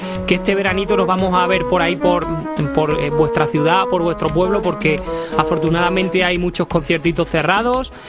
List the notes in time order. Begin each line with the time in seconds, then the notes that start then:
0.00 F#3
0.65 G#3
0.86 A#3
1.10 F#3
1.32 B3
1.73 C#4
1.99 D4
2.20 E4
2.43 D#4
2.61 C#4
2.87 B3
3.08 A#3
3.53 B3
3.96 G#3
4.42 A3
4.63 G#3
4.84 F#3
5.04 E3
5.29 D#3
5.73 E3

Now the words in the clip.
que este veranito nos vamos a ver por ahí, por, por eh, vuestra ciudad, por vuestro pueblo, porque afortunadamente hay muchos conciertitos cerrados.